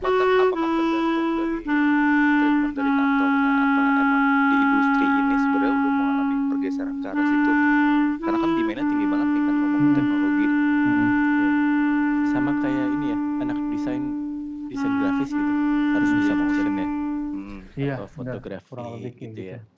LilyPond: \new Staff \with { instrumentName = "clarinet" } { \time 4/4 \tempo 4 = 110 fis'4 e'2 d'4~ | d'4 cis'2.~ | cis'1~ | cis'4 d'2 e'4 |
d'1~ | d'1~ | d'2. cis'4 | d'1 | }